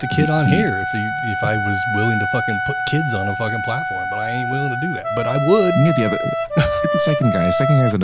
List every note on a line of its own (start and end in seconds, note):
0.00 5.02 F#5
5.02 6.47 E5
6.49 7.21 D5
7.21 7.93 E5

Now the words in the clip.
the kid he- on he- here if he, if I was willing to fucking put kids on a fucking platform, but I ain't willing to do that. But I would. Get the other, get the second guy. Second guy's an